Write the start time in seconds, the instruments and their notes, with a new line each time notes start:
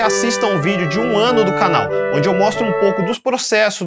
0.00 tuba G3, trombone G4, horn B4, trumpet D5
0.61 tuba F#3, horn C#5, trumpet E5
0.94 tuba E3
1.26 tuba D3, trombone A4, horn D5, trumpet F#5
1.87 tuba G3, trombone B4, trumpet E5
2.53 tuba A3, trombone A4, horn C#5
3.00 horn B4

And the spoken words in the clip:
assistam um vídeo de um ano do canal, onde eu mostro um pouco dos processos,